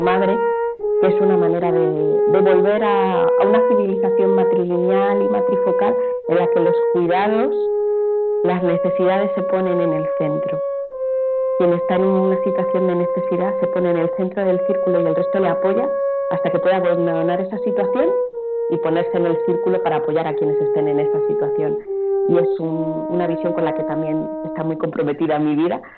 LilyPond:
\new Staff \with { instrumentName = "horn" } { \time 4/4 \tempo 4 = 77 ais'4 gis'4 fis'8 gis'4 ais'8 | b'4 ais'4 b'2 | ais'4 gis'2 cis''4~ | cis''2 c''2~ |
c''2~ c''8 cis''4.~ | cis''2~ cis''8 b'4 ais'8~ | ais'2 gis'2 | g'4 dis'2. | }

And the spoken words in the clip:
madre, que es una manera de, de volver a, a, una civilización matrilineal y matrifocal en la que los cuidados, las necesidades se ponen en el centro. Quien está en una situación de necesidad se pone en el centro del círculo y el resto le apoya hasta que pueda abandonar esa situación y ponerse en el círculo para apoyar a quienes estén en esa situación. Y es una visión con la que también está muy comprometida mi vida.